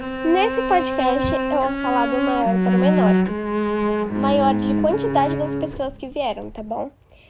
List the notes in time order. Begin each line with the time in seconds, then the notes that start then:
0.00 C4
1.64 C#4
2.45 F#3
3.28 G#3
4.09 G#2
4.89 C#3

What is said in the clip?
Nesse podcast eu vou falar do maior para o menor, maior de quantidade das pessoas que vieram, tá bom?